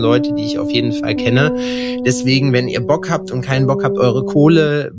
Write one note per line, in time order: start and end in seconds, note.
0.00 1.15 D4
1.15 2.30 B3
2.30 3.48 F#3
3.52 4.67 G3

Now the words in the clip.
Leute, die ich auf jeden Fall kenne. Deswegen, wenn ihr Bock habt und keinen Bock habt, eure Kohle,